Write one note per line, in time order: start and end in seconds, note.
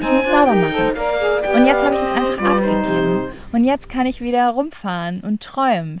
0.00 0.24 C4
0.00 0.24 D#4
0.00 0.48 C5
0.00 0.45 G#5
0.24 0.48 D4
0.24 0.45 F4
0.45 0.95 D#4
0.45 0.69 G4
0.45 0.74 A#4
0.45 0.92 G5
0.70 0.94 A4
0.70 0.96 C5
0.94 1.43 A#3
0.94 1.18 A#4
0.94 2.13 D5
0.94 1.42 F5
1.18 1.42 G#4
1.42 1.92 B3
1.42 2.37 G4
1.42 1.66 G5
1.67 1.91 F5
1.91 2.38 C4
1.91 2.37 D#5
2.13 2.37 C5
2.37 2.83 G3
2.37 2.61 F4
2.37 2.85 B4
2.37 2.61 D5
2.62 3.33 D#4
2.62 3.33 C5
2.83 3.31 C3
2.83 3.33 G4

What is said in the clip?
Ich muss sauber machen. Und jetzt habe ich das einfach abgegeben. Und jetzt kann ich wieder rumfahren und träumen.